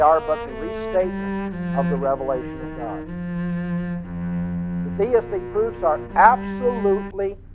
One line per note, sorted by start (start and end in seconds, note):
0.00 0.48 A#3
0.48 0.99 A3
1.02 1.51 G3
1.51 2.02 F3
2.06 3.06 D#3
3.06 4.04 F3
4.04 5.05 F2
5.08 6.09 A#2
6.09 7.11 G3